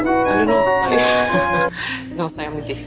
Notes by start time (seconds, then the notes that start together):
0.00 E4 B4 F#5
0.06 F#4
0.24 D#4 G#5
0.43 C#4 E4 C#5 A#5
0.65 F#4
0.88 B3 D#5 G#5
1.28 C#4 F4 C#5
1.52 B4